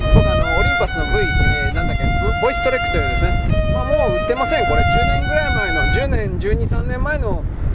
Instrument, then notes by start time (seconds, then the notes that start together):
violin
0.00 D#5
0.43 F5
0.87 F#5
1.74 F5
3.49 D#5
4.35 F5
5.21 F#5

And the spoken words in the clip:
僕あのオリンパスの V、えー、なんだっけボイストレックというですね、まあ、もう売ってません。これ10年ぐらい前の10年12、3年前の